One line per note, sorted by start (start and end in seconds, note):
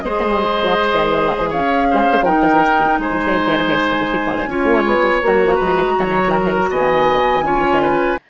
0.00 1.52 G#3
0.00 2.25 G#4
0.00 1.49 C5
0.00 1.48 D#5
1.49 2.25 C#4
1.49 1.86 C#5
1.49 2.24 F5
1.90 2.24 C5
2.24 2.98 D#4
2.24 4.48 D#4
2.24 2.98 A#4
2.24 2.98 G5
2.98 4.46 G#3
2.98 4.49 C5
2.98 5.22 G#5
4.46 4.83 C#4
4.46 5.22 F4
4.46 5.55 C#5
4.85 5.21 B3
5.21 5.58 A#3
5.21 7.44 F#4
5.21 6.71 A#5
5.55 5.96 G#3
5.55 5.92 B4
5.98 6.69 F#3
5.98 6.32 C#5
6.32 6.69 A#4
6.69 7.42 B3
6.69 7.44 D#5
6.69 8.18 G#5
7.42 8.16 C#4
7.42 8.18 F4
7.42 7.82 C#5
7.82 8.18 B4